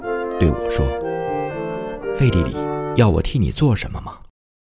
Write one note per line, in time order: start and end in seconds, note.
0.00 0.52 A3
0.00 0.52 C4
0.00 1.00 F4
0.00 0.25 F5
0.27 0.50 D#5
0.50 0.98 A#3
0.50 1.51 A#3
0.50 1.00 D5
0.98 1.23 E3
0.98 1.49 G4
0.98 1.99 C5
1.26 1.51 D3
1.49 1.74 E3
1.49 2.01 A3
1.49 2.24 D4
1.74 1.99 F#3
1.99 2.51 G3
1.99 2.27 A#3
1.99 2.49 A#4
2.25 2.51 C4
2.25 2.50 E4
2.50 3.01 D3
2.50 3.01 D4
2.50 3.00 F#4
2.50 3.00 A4